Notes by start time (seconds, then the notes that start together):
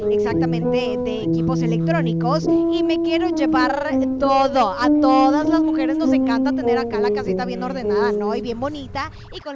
0.00 G#3
0.31 E3
0.61 B3
1.22 E3
2.46 E4
3.31 D#4
3.59 C#4
3.89 C4
4.22 C#4
4.81 D4
5.43 D#4
6.02 C4
6.62 A#3
6.91 G#3
7.26 F#3
7.82 G#3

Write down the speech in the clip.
exactamente de equipos electrónicos y me quiero llevar todo. A todas las mujeres nos encanta tener acá la casita bien ordenada, ¿no? Y bien bonita y con